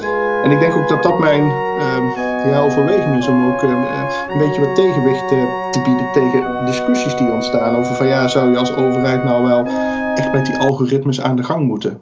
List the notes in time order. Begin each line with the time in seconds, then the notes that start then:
0.00 G#3 F4 B4 G#5
1.07 F#3 F#4 A#4 A#5
2.15 B3 D#5 G#5
3.19 C#4 F4 C#5
4.27 F#3 F#4 A#5
6.41 B3 D#5 F#5
9.65 C4 D#4 G#5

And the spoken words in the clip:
En ik denk ook dat dat mijn uh, ja, overweging is om ook uh, een beetje wat tegenwicht te, te bieden tegen discussies die ontstaan over van ja, zou je als overheid nou wel echt met die algoritmes aan de gang moeten.